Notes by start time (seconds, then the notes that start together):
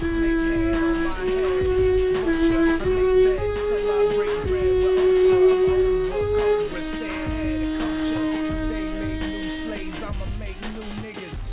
0.00 E4
1.17 F#4
2.25 E4
2.81 F#4
3.37 G#4
4.44 F#4
6.11 G#4
6.71 D#4